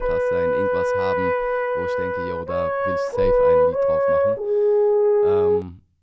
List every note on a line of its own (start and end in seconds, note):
0.00 2.47 B4
2.47 3.09 C#5
3.12 3.72 B4
3.72 4.35 C#5
4.37 5.62 G#4